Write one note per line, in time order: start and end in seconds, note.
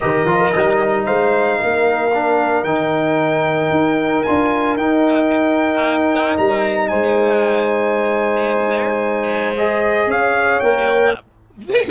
0.00 0.24 D#3
0.00 0.27 G4
0.00 1.05 A#4
0.00 1.05 D#5
0.24 0.51 F3
0.24 0.51 F4
0.51 1.07 G3
0.51 2.10 D#4
1.05 1.60 G#3
1.05 1.58 C5
1.05 2.64 F5
1.59 2.64 A#3
1.59 6.89 A#4
2.13 2.65 D4
2.64 3.70 D#3
2.64 4.25 D#4
2.64 4.23 G5
3.70 4.23 D#4
4.23 4.76 D4
4.23 4.78 F4
4.23 4.76 G#5
4.76 6.36 D#4
4.76 9.56 D#4
4.76 6.36 G5
6.37 6.91 G3
6.37 6.88 A#5
6.88 10.07 G#3
6.88 10.08 C5
6.88 9.53 G#5
9.57 10.63 G#4
9.57 10.10 D#5
10.07 10.60 C#4
10.07 11.15 C#5
10.07 10.59 F5
10.59 11.15 A#3
10.59 11.15 A#4
10.59 11.12 G5